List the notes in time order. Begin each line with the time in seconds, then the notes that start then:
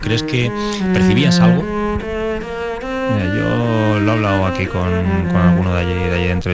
0.01 D#3
0.42 G#3
0.80 F#3
1.19 F3
1.59 G#3
2.01 A3
2.41 A#3
2.81 C4
3.20 D4
3.65 D#4
4.24 D4
4.43 C4
4.66 A#3
4.84 A3
5.04 G3
5.23 F3
5.63 A#3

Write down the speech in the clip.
¿Crees que percibías algo? Mira, yo lo he hablado aquí con, con alguno de allí, de allí dentro.